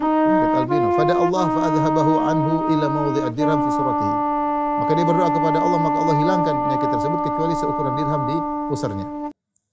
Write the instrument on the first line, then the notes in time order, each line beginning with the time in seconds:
saxophone
0.00 D#4
0.65 F4
1.31 D#4
3.33 D4